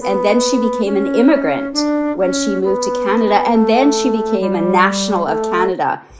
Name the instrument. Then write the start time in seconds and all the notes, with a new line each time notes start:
bassoon
0.00 B3
0.84 C#4
1.72 D4
2.18 C#4
2.64 B3
3.51 A3
4.40 G3
5.25 A3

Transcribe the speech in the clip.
And then she became an immigrant when she moved to Canada. And then she became a national of Canada.